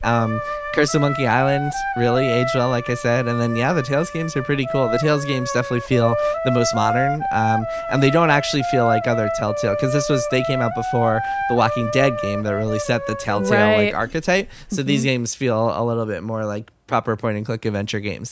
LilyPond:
\new Staff \with { instrumentName = "flute" } { \time 4/4 \tempo 4 = 140 d''2 e''4 fis''4 | g''8 fis''8 e''4 d''2~ | d''2~ d''8. e''4 cis''16~ | cis''4.~ cis''16 d''4 e''4 f''16~ |
f''8. g''4 e''2~ e''16 | f''4 e''4 d''2 | e''4 fis''4 g''4 d''4~ | d''4 e''8 d''8 cis''4 b'4 | }